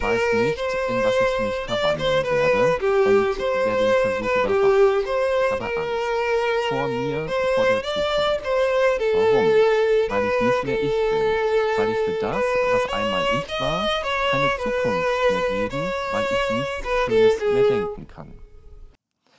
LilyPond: \new Staff \with { instrumentName = "violin" } { \time 4/4 \tempo 4 = 107 ais'4 c''2 d''8 c''8 | b'4 g'4 c''4. b'8 | g'4 c''4 ais'2~ | ais'4 c''4 d''4 c''4 |
a'2 b'4 a'4~ | a'2 b'4 cis''4 | dis''4 cis''4 b'2 | cis''2 b'8 a'8 gis'4 | }